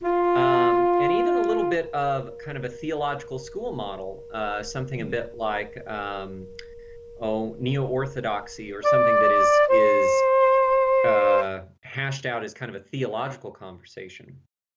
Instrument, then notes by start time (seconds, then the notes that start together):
saxophone
0.01 F4
1.76 A#4
8.82 D5
9.67 C5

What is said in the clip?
Um, and even a little bit of kind of a theological school model, uh, something a hmm. bit like um, oh neo orthodoxy or something that is is uh, hashed out as kind of a theological conversation.